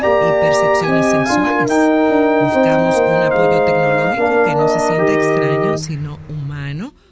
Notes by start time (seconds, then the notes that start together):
0.00 A#3 G4 D5 A#5
0.83 C4 D#5 G#5
1.25 D4 F4 F5
1.47 A#4
1.67 D#4 G5
2.09 D4
2.52 C4 C5
2.93 A#3
3.30 G#3 F5
4.16 A#3 D4 A#4
4.58 D#5
4.97 D#3 G4